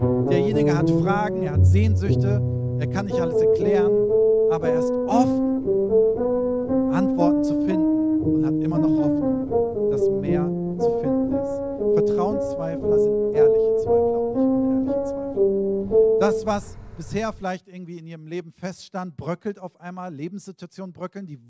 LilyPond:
\new Staff \with { instrumentName = "tuba" } { \time 4/4 \tempo 4 = 117 b,8 cis8 d8 e8 fis4 fis,4 | b,2 b8 a8 gis4 | a4 b4 c'4 g8 a8 | b4 c'4 d'4 dis'4 |
dis4 dis'8 d'8 c'8 ais8 gis8 g8 | f4 ais8 c'8 cis'4 gis4 | cis'4 gis4 a4 ais4 | c'4 cis'4 g4 a4 | }